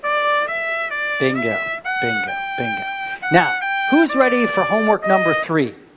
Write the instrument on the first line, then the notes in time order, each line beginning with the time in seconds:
trumpet
0.02 D5
0.47 E5
0.90 D5
1.35 E5
1.84 F#5
2.27 G5
3.21 F#5
3.61 G5
4.08 D5
5.01 D#5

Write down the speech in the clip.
Bingo, bingo, bingo. Now, who's ready for homework number three?